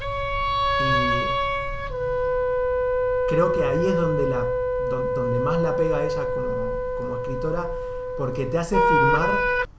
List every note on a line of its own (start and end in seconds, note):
0.00 1.90 C#5
1.90 8.67 B4
8.72 9.19 A#4
9.19 9.65 B4